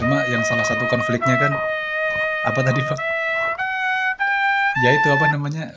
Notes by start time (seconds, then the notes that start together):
0.00 D#5
1.20 E5
1.50 D#5
2.97 E5
3.57 F#5
4.18 G5
4.74 A5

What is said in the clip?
cuma yang salah satu konfliknya kan apa tadi pak? Ya itu apa namanya?